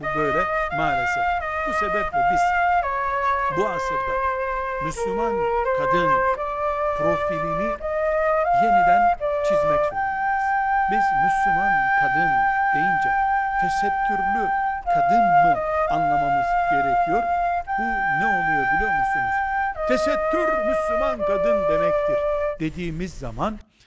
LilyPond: \new Staff \with { instrumentName = "flute" } { \time 4/4 \tempo 4 = 85 dis''4 f''4 dis''4 f''4 | cis''4 c''2 ais'4 | c''4 d''2 dis''4 | f''4 d''4 g''2~ |
g''1~ | g''4 f''4 dis''8 f''4.~ | f''4 g''2. | dis''2 d''2 | }